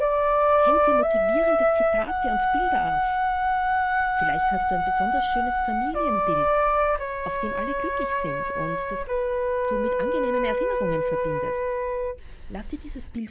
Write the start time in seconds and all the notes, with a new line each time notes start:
0.00 D5
1.02 E5
2.05 F#5
5.94 D5
6.98 C#5
9.07 B4